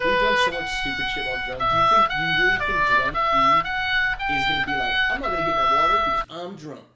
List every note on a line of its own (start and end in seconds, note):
0.00 0.51 B4
0.51 1.55 F#5
1.59 2.09 E5
2.09 2.59 F#5
2.59 3.11 D5
3.14 3.64 E5
3.64 4.16 F#5
4.19 4.66 G5
4.66 5.18 F#5
5.22 6.24 E5